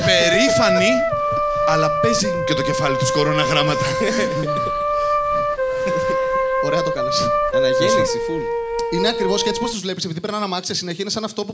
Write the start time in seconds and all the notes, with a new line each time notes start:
0.00 E5
1.10 D5
2.22 C5
4.45 D5
5.57 C5
6.95 D5
7.52 C5
8.07 A#4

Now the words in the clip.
Περήφανοι, αλλά παίζει και το κεφάλι τους κοροναγράμματα. Ωραία το κάνεις. Αναγέννηση, full. Είναι ακριβώς και έτσι πώς τους βλέπεις, επειδή περνάνε αμάξια συνέχεια, είναι σαν αυτό που